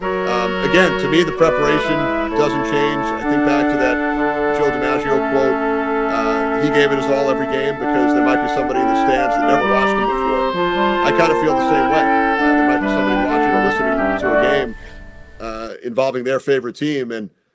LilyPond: <<
  \new Staff \with { instrumentName = "flute" } { \time 4/4 \tempo 4 = 131 cis''2. d''4 | e''4 cis''2 fis''4~ | fis''2. e''4~ | e''1~ |
e''4 fis''2 g''4 | f''4 ais''2 a''4~ | a''4 g''2 fis''4 | e''8 fis''16 g''16 fis''4 e''4 d''4 | }
  \new Staff \with { instrumentName = "oboe" } { \time 4/4 ais'2. b'4~ | b'4 a'2.~ | a'1~ | a'1~ |
a'1~ | a'8 d''4. c''2~ | c''4. ais'8 a'2 | b'4 a'4. g'8 fis'4 | }
  \new Staff \with { instrumentName = "clarinet" } { \time 4/4 fis'1 | e'2. d'4~ | d'2. cis'4~ | cis'1~ |
cis'4 d'2 e'4 | d'4 g'2 f'4~ | f'4 e'2 d'4~ | d'2 cis'4 a4 | }
  \new Staff \with { instrumentName = "bassoon" } { \time 4/4 fis2. b8 a8 | gis4 a2 d'4~ | d'4 d2 a4~ | a1~ |
a4 d'2 cis'4 | d'8 a8 g4 c'4 f8 g8 | a8 ais8 c'4 cis'4 d'4 | g4 a8 g8 a8 g,8 d4 | }
>>